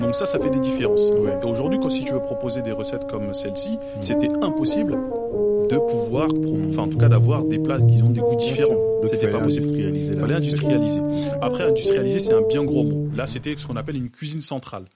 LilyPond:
\new Staff \with { instrumentName = "tuba" } { \time 4/4 \tempo 4 = 147 cis'4 c'4 gis4 cis'4 | c'4 cis'2.~ | cis'2 d'4 dis'8 d'8 | c'8 ais8 gis4 ais4 dis4~ |
dis4 ais,4 dis4 ais,4 | ais4 a2 d4~ | d2 d'4. cis'8 | b8 a8 g4 a4 d4 | }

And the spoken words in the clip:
Donc ça, ça fait des différences. Et aujourd'hui, quand si tu veux proposer des recettes comme celle-ci, c'était impossible de pouvoir, pro- Mm. enfin en tout cas d'avoir des plats qui ont des goûts différents. sûr. Donc il C'était pas possible. industrialiser fallait industrialiser. Après, industrialiser, c'est un bien gros mot. Là, Mhm. c'était ce qu'on appelle une cuisine centrale.